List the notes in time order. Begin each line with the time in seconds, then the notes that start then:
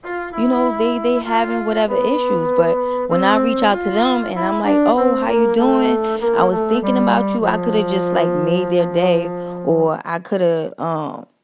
0.04 F4
0.31 E4
1.24 F4
1.87 B3
3.08 C4
3.70 F4
4.35 E4
4.64 D4
4.96 C4
5.27 A#3
5.57 A3
6.19 A#3
6.50 A3
6.81 G3
7.40 F3